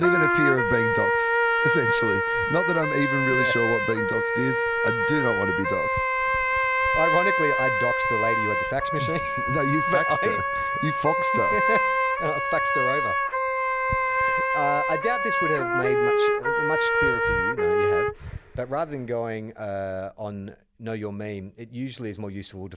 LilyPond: \new Staff \with { instrumentName = "trumpet" } { \time 4/4 \tempo 4 = 106 f'4 ais'2.~ | ais'4 c''2 ais'4~ | ais'2 c''2~ | c''2.~ c''8 cis''8~ |
cis''2.~ cis''8 c''8~ | c''4. cis''2 c''8~ | c''2~ c''8 cis''4 f'8 | gis'4 ais'2 gis'4 | }